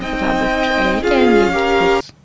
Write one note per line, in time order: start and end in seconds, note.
0.00 1.02 C4
0.00 1.02 D#4
0.00 1.01 D#5
0.00 1.03 G5
1.01 2.01 C#4
1.01 1.52 F4
1.01 1.52 G#4
1.01 2.01 F5
1.52 2.01 G4
1.52 2.01 A#4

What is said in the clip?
man skal ta abort eller ikke, ligger hos